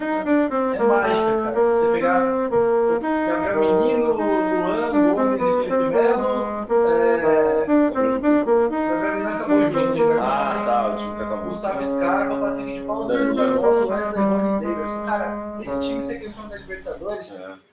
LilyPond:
\new Staff \with { instrumentName = "bassoon" } { \time 4/4 \tempo 4 = 119 dis'8 d'8 c'8 ais8 a4 ais4 | c'4 ais4 dis'4 dis4~ | dis16 dis'4. d'8 c'8 b8 c'8 ais16~ | ais16 gis4 ais4 dis4 d'8 c'16~ |
c'16 d'8 ais8 dis'4. d'8 c'8 ais16~ | ais16 gis2. cis8.~ | cis2 cis'8 c'8 ais8 gis8 | g4 gis2 cis4 | }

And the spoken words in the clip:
É. É mágica, cara. Você pegar pô, Gabriel Menino, Luan, Gomes e Felipe Melo. É... Gabriel Menino? Gabriel Menino acabou o jogo. né? Ah, tá, o time que acabou. Gustavo Scarpa, Patrick de Paula, Danilo Danilo. Barbosa, Wesley, Rony Davidson. Cara, esse time ser campeão da Libertadores É.